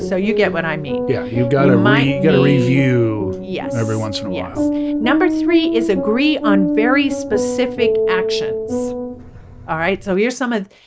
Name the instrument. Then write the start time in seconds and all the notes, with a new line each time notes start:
tuba
0.00 F#3
0.21 G#3
0.43 F#3
0.86 B3
1.34 C#4
1.57 D4
2.05 C#4
2.30 B3
2.74 C#4
3.17 F#3
3.62 C#4
4.56 D4
5.04 D#4
5.46 E4
5.94 C#4
6.40 D4
7.08 C#4
7.31 B3
7.77 A3
8.69 B3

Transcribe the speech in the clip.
So you get what I mean. Yeah, you got to re, you got to review Yes. every once in a yes. while. Number three is agree on very specific actions. All right. So here's some of